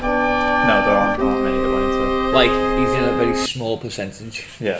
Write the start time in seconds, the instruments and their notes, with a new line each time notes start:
0.00 tuba B3, trombone D4, viola D5, oboe G5
1.17 tuba C4, trombone G4, viola C5, oboe D#5
2.31 trombone G#4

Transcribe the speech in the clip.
No, there aren't there aren't many that went into. Like he's in a very small percentage Yeah.